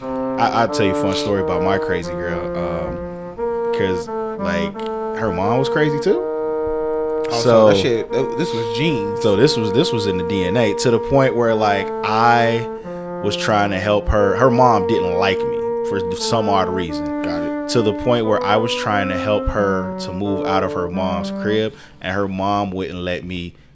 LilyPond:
\new Staff \with { instrumentName = "bassoon" } { \time 4/4 \tempo 4 = 89 c4 d4 dis4 f4~ | f4 ais4 a8 g8 a4 | ais4 dis2. | ais1~ |
ais4 a2 f4~ | f4 ais2. | a4 d'2 b4 | c'4 fis4 d4 g4 | }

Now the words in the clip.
I, I'll tell you a fun story about my crazy girl. Um, because like her mom was crazy too. Oh, so so that shit, this was genes. so this was this was in the DNA to the point where like I was trying to help her. Her mom didn't like me for some odd reason. Got it. To the point where I was trying to help her to move out of her mom's crib, and her mom wouldn't let me